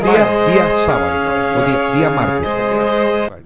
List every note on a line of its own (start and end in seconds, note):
0.00 0.89 G#3
0.00 3.29 G#4
0.00 0.91 C5
0.00 0.87 D#5
0.87 1.98 C#4
0.87 2.42 C#5
0.87 2.40 F5
1.98 2.42 C#3
2.42 3.29 G#3
2.42 3.29 C5
2.42 3.29 D#5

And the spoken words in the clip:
día, día sábado. o día, día martes, ¿ok? Martes